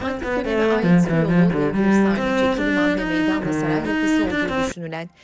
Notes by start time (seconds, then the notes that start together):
0.00 C4
0.23 B3
0.44 A3
0.82 F3
1.08 E3
1.28 F3
1.53 D3
1.73 G3
2.16 C4
2.57 D4
2.98 D#4
3.44 D#3
3.85 D#4
4.30 D4
4.48 C4